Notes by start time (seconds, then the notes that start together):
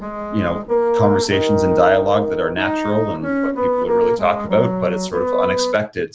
0.00 G#3
0.67 A#3
1.27 D#3
2.55 D#4
3.22 C#4
3.54 B3
3.86 A#3
4.18 G#3
4.48 F#3
5.11 B3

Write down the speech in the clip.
you know, conversations and dialogue that are natural and what people would really talk about, but it's sort of unexpected.